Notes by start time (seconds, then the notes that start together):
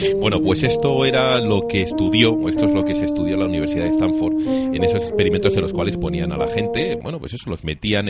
0.00 G3
0.29 D#3
0.63 A#3
1.90 D#4
2.56 D4
3.81 D#4
4.46 C4
4.78 A#3
5.10 G#3
5.40 G3
5.72 F3
6.36 A#3